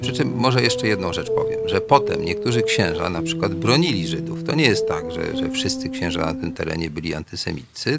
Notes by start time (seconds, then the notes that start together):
0.00 B2
0.63 B3
1.25 A3
1.88 G#3
2.50 A3
3.14 E3
4.71 A3
5.00 B3
5.31 C4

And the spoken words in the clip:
Przy czym może jeszcze jedną rzecz powiem, że potem niektórzy księża na przykład bronili Żydów. To nie jest tak, że, że wszyscy księża na tym terenie byli antysemicy.